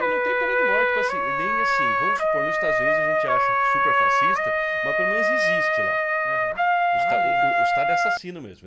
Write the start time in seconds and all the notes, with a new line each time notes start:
0.00 B4
1.09 C#5
2.19 D#5
3.27 C#5
4.35 D#5
6.57 F5